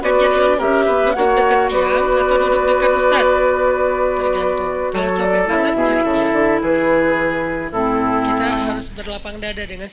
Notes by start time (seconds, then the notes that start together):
0.00 B3 F#4 B4 D5
0.57 C#4 G4 A#4 E5
0.84 B3 B4
1.13 A#3 F#4 C#5 F#5
1.70 B3 B4 D5
4.92 F#3 A4 C#5
5.21 D5
5.46 C#3 E4 E5
5.73 B2 G#4
6.04 C#3 A4
6.32 D3
6.61 E3 G#4 B4
7.71 A2 C4 E4 A4